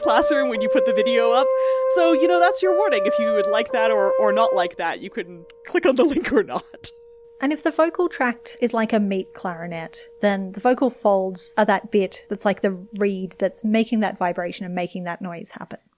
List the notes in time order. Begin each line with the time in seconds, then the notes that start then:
0.00 D5
0.54 C5
2.63 D5
3.68 C5
4.73 A#4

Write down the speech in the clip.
classroom when you put the video up. So, you know, that's your warning. If you would like that or, or not like that, you can click on the link or not. And if the vocal tract is like a meat clarinet, then the vocal folds are that bit that's like the reed that's making that vibration and making that noise happen.